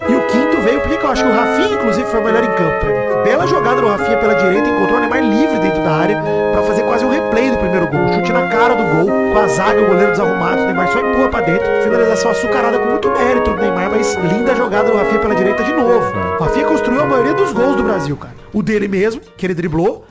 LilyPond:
<<
  \new Staff \with { instrumentName = "trumpet" } { \time 4/4 \tempo 4 = 106 e''2 fis''4 e''8 dis''8~ | dis''2 cis''4 f''4 | gis''4 g''2 gis''4~ | gis''2 f''2 |
dis''4. f''8 fis''4 f''8 dis''8 | f''8 fis''8 dis''2 cis''4 | fis''2 e''4 dis''4 | cis''4 b'2 ais'4 | }
  \new Staff \with { instrumentName = "horn" } { \time 4/4 b'4 cis''4 dis''4 cis''4~ | cis''4 c''4 gis'4 cis''4 | ais'2. c''4~ | c''2 gis'8 c''8 ais'8 gis'8 |
g'4 c''4 ais'4 gis'4 | cis''2 c''8 ais'8 gis'4 | cis''8 b'8 ais'4 gis'4 fis'8 b'8~ | b'8 ais'4. gis'4 fis'4 | }
  \new Staff \with { instrumentName = "trombone" } { \time 4/4 gis'2 a'4 gis'4 | a'4 gis'8 fis'8 f'4 gis'4 | f'4 dis'2.~ | dis'2 d'8 c'8 d'4 |
dis'4 gis'4 cis'8 dis'8 f'4 | ais'2 gis'8 fis'8 f'8 dis'8 | cis'4 dis'8 cis'8 b8 cis'8 dis'16 e'16 fis'8~ | fis'8 e'8 dis'4 f'4 cis'4 | }
  \new Staff \with { instrumentName = "tuba" } { \time 4/4 e'8 dis'8 cis'4 c'4 cis'4 | fis4 gis4 cis4 cis'4 | d'4 dis'4 dis4 gis4~ | gis2 f4 ais4 |
c'8 ais8 gis4 ais8 c'8 cis'8 c'8 | ais8 gis8 fis4 gis4 cis'8 b8 | ais8 gis8 fis4 gis8 ais8 b4 | fis4 gis4 cis4 fis4 | }
>>